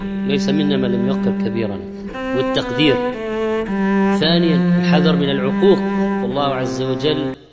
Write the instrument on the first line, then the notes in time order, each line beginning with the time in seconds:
cello
0.00 G3
2.13 C4
2.61 B3
3.13 A3
3.67 G3
4.19 F3
5.26 G3
6.30 C3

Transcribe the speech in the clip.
ليس منا من لم يوقر كبيرنا والتقدير. ثانيا الحذر من العقوق. والله عز وجل